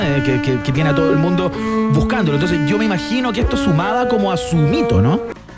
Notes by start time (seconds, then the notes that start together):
0.00 D4
0.76 C#4
1.54 A3
2.28 D4
3.45 C#4
3.80 B3
4.54 A#3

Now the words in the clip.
Eh, que, que- que tiene a todo el mundo buscándolo. Entonces yo me imagino que esto sumaba como a su mito, ¿no?